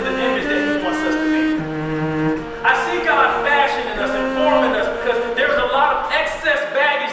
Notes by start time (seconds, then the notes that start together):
0.00 C4
0.42 D4
0.80 D#4
1.58 D#3
2.37 A#3
3.98 C4
4.78 A#3